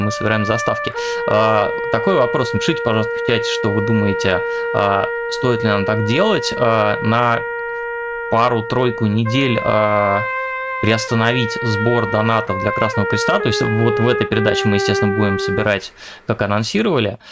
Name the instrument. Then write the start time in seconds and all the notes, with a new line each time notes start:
trumpet
0.00 D5
0.94 A#4
9.24 C5
11.08 A#4
12.48 C5
12.93 A#4
13.39 G#4
14.32 G4